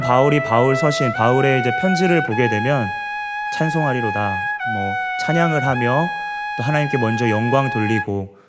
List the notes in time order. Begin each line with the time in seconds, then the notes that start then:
0.00 E5
1.13 F#5
2.30 G#5
4.59 F#5
5.74 G#5